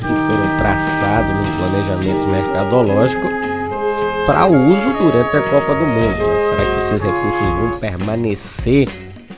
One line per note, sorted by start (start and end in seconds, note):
0.00 2.03 D#3
0.00 2.05 D#4
0.00 2.06 G4
0.00 4.52 D#5
2.03 2.45 D#4
2.03 2.87 G4
2.03 2.87 A#4
2.47 2.87 C#4
2.87 3.70 C4
2.87 3.69 G#4
2.87 5.33 G#4
3.70 4.50 G#3
3.70 4.51 C5
4.50 5.32 C#4
4.50 6.15 C#5
4.50 4.93 F5
4.93 6.99 D#5
5.33 6.16 F#3
5.33 6.14 A#4
6.14 6.99 G#3
6.14 6.55 G#4
6.14 6.99 C5
6.57 6.98 F#4
6.99 7.81 C#3
6.99 7.82 F4
6.99 7.82 G#4
6.99 7.81 C#5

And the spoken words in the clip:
que foram traçados no planejamento mercadológico para uso durante a Copa do Mundo. Né? Será que esses recursos vão permanecer